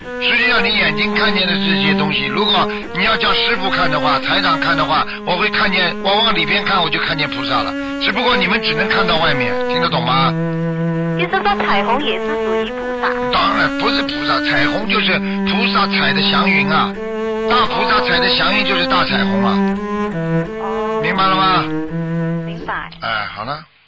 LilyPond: \new Staff \with { instrumentName = "cello" } { \time 4/4 \tempo 4 = 85 b8 ais8 gis4 g4 gis4 | ais4 c'4 cis'4 gis4~ | gis2 cis'4. b8 | a4 b4 e2 |
gis4 a4 b4 cis'4 | d'4 g2. | a4 b4 c'4 g4 | gis8 e8 a4 dis4 e4 | }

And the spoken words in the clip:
实际上，你眼睛看见的这些东西，如果你要叫师傅看的话，台长看的话，我会看见，我往里边看，我就看见菩萨了。只不过你们只能看到外面，听得懂吗？意思说彩虹也是属于菩萨。当然不是菩萨，彩虹就是菩萨踩的祥云啊，大菩萨踩的祥云就是大彩虹啊，哦。明白了吗？明白。哎，好了，